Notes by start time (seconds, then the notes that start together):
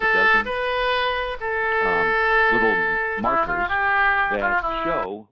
0.00 A4
0.45 B4
1.40 A4
3.23 E4
3.46 F4
3.68 G4
4.40 F4
4.61 E4